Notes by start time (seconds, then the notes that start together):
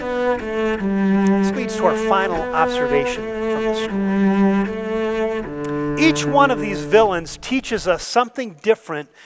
0.00 B3
0.40 A3
0.78 G3
1.53 A3
2.38 B3
3.16 A3
3.89 G3
4.66 A3
5.44 D3